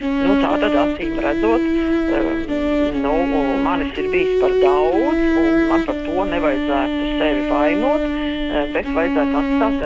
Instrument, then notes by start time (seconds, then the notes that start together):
viola
0.00 C#4
0.48 D4
1.02 E4
2.48 D4
2.92 C#4
3.96 F#4
4.92 E4
5.87 D4
8.83 C#4